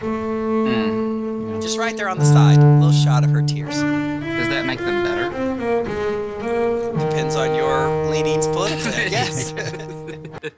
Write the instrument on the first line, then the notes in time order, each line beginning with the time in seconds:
double bass
0.01 A3
2.17 D3
3.67 D4
4.21 E4
4.76 F4
5.32 C4
5.58 A#3
5.87 G#3
6.41 A#3
6.95 D#3